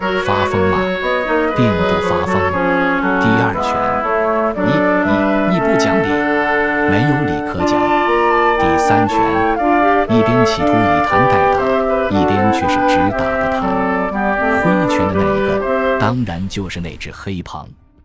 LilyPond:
<<
  \new Staff \with { instrumentName = "flute" } { \time 4/4 \tempo 4 = 119 cis''2 dis''2 | cis''2 a'4 b'4 | cis''4 d''4 e''2 | fis''2. a''4 |
ais''8 a''8 g''4 a''8 g''8 f''4 | e''4 f''4 g''4 e''4 | fis''4 g''4 e''4 d''4~ | d''2. e''4 | }
  \new Staff \with { instrumentName = "oboe" } { \time 4/4 ais'8 b'8 cis''2 b'4~ | b'8 a'8 gis'4 fis'4 e'4~ | e'4 a'4 b'4 a'4~ | a'2. d''4~ |
d''2 cis''4 d''4 | cis''4 d''2 c''8 b'8 | a'4 b'4 g'4 a'4 | g'4. a'8 b'4 c''4 | }
  \new Staff \with { instrumentName = "clarinet" } { \time 4/4 fis'2~ fis'8 dis'8 gis'4~ | gis'8 fis'8 cis'2 b4 | a4 d'2 cis'4 | d'2. f'4~ |
f'4 e'8 d'8 e'4 f'8 g'8 | a'2 g'2 | fis'8 e'8 d'4 c'2 | b8 c'8 d'4 g'2 | }
  \new Staff \with { instrumentName = "bassoon" } { \time 4/4 fis8 gis8 ais8 fis8 b8 ais8 gis8 fis8 | f8 fis8 f4 fis4 gis4 | a4 fis4 g4 a4 | d2. d'4 |
ais2 a4 d'4 | a4 d'4 b4 c'4 | d'8 c'8 b4 c'4 fis4 | g8 a8 b4 g4 c'4 | }
>>